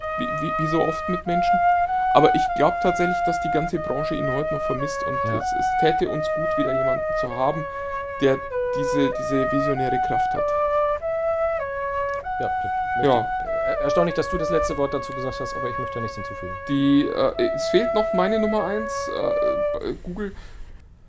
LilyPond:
\new Staff \with { instrumentName = "flute" } { \time 4/4 \tempo 4 = 97 dis''2 f''4 fis''4 | f''2 dis''4.~ dis''16 cis''16~ | cis''8. fis''4 dis''4 e''8 dis''8 cis''16~ | cis''4.~ cis''16 b'4 dis''4 fis''16~ |
fis''8. d''4 e''4 cis''4 fis''16~ | fis''4.~ fis''16 e''8 d''8 cis''8 d''8 cis''16~ | cis''1 | e''2 cis''4 d''4 | }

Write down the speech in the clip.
wie, wie, wie so oft mit Menschen. Aber ich glaube tatsächlich, dass die ganze Branche ihn heute noch vermisst und ja. es, es, täte uns gut, wieder jemanden zu haben, der diese, diese visionäre Kraft hat. Ja, ja. erstaunlich, dass du das letzte Wort dazu gesagt hast, aber ich möchte da nichts hinzufügen. Die, äh, es fehlt noch meine Nummer 1, äh, Google.